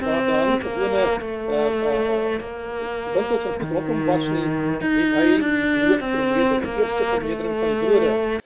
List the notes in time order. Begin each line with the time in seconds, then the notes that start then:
0.00 C4
0.61 A#3
1.21 A3
2.40 A#3
3.61 D#3
4.81 D#4
5.41 D4
6.00 C4
6.64 A#3
7.21 A3